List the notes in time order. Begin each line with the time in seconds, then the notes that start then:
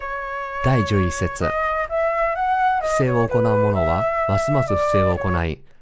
0.00 C#5
1.40 D#5
1.89 E5
2.35 F#5
2.80 D#5
3.05 C#5
3.29 B4
3.74 E5
4.67 D5
5.16 C#5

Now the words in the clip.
第11節 不正を行う者はますます不正を行い、